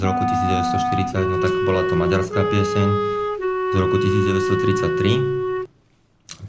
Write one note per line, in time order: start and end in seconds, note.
0.00 1.13 B3
1.13 2.26 F#4
2.29 3.38 G#4
3.38 5.64 F#4